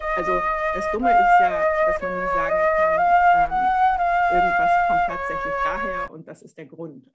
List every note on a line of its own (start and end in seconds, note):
0.00 0.98 D#5
1.01 1.49 F5
1.49 1.98 D#5
2.00 2.48 C#5
2.48 2.97 D#5
2.97 3.47 F5
3.48 3.97 F#5
3.97 5.08 F5
5.08 6.07 C#5